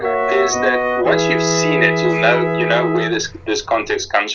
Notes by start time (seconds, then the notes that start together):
0.00 A#3 F#4 C#5 E5
0.51 B3 B4 D#5
1.03 E3 G#4 E5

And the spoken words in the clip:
is that once you've seen it, you'll know you know where this this context comes